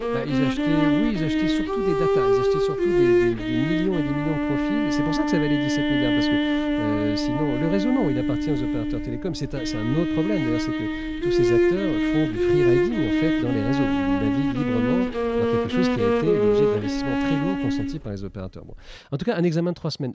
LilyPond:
\new Staff \with { instrumentName = "viola" } { \time 4/4 \tempo 4 = 107 ais8 c'8 d'4 dis'4 g'4~ | g'4 f'4 dis'4 d'4~ | d'1~ | d'1~ |
d'4 dis'2. | f'4 dis'4 f'4 dis'4 | cis'2 b4 ais4 | b8 ais8 gis4 cis'2 | }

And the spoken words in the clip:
Bah, ils achetaient, oui, ils achetaient surtout des datas, ils achetaient surtout des, millions et des millions de profils. C'est pour ça que ça valait 17 milliards, parce que euh, sinon, le réseau, non, il appartient aux opérateurs télécoms. C'est un, un, autre problème d'ailleurs, c'est que tous ces acteurs font du free riding en fait dans les réseaux. Ils naviguent librement dans quelque chose qui a été l'objet d'investissements très lourds consentis par les opérateurs. Bon. En tout cas, un examen de trois semaines.